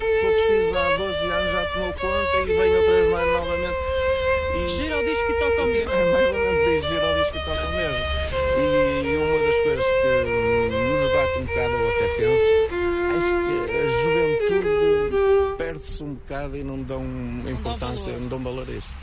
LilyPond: \new Staff \with { instrumentName = "violin" } { \time 4/4 \tempo 4 = 123 a'4. cis''8 d''2 | cis''4 a'4. b'8 c''4~ | c''2 ais'2 | c''4 ais'4 d''4 dis''4~ |
dis''4 c''4. ais'4. | c''4 ais'4 c''4. ais'8~ | ais'4 a'4 f'2 | ais'4. gis'16 g'16 gis'4 g'4 | }